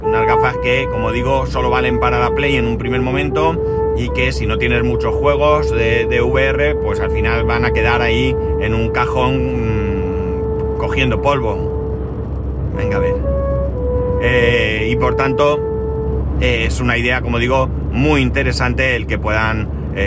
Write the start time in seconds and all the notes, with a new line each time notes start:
0.01 A4
0.50 B4
1.53 A4
2.81 G4
3.06 F#4
3.30 G4
3.52 A4
4.06 B4
4.32 A4
12.72 B4
13.20 C#5
13.71 B4
14.74 A4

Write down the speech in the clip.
Unas gafas que, como digo, solo valen para la Play en un primer momento y que si no tienes muchos juegos de, VR, pues al final van a quedar ahí en un cajón mm, cogiendo polvo. Venga a ver. Eh, y por tanto eh, es una idea, como digo, muy interesante el que puedan